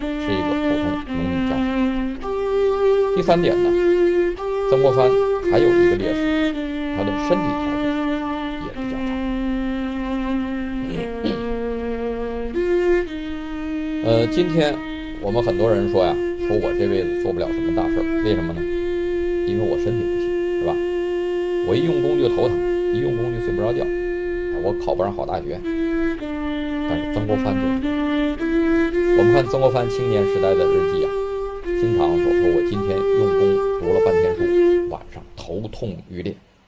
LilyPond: \new Staff \with { instrumentName = "viola" } { \time 4/4 \tempo 4 = 55 d'4 c'4 g'4 f'4 | g'4 f'8 dis'8 d'2 | c'2 ais4. f'8 | dis'2 f'2 |
e'4 f'2.~ | f'2.~ f'8 e'8 | d'4 c'8 d'8 e'8 f'8 g'4~ | g'4 f'4 g'4 a'8 f'8 | }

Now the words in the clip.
是一个普通农民家庭。第三点呢，曾国藩还有一个劣势，他的身体条件也比较差。呃，今天我们很多人说呀，说我这辈子做不了什么大事儿，为什么呢？因为我身体不行，是吧？我一用功就头疼，一用功就睡不着觉，哎，我考不上好大学。但是曾国藩就是这样。我们看曾国藩青年时代的日记啊，经常说说我今天用功读了半天书，晚上头痛欲裂，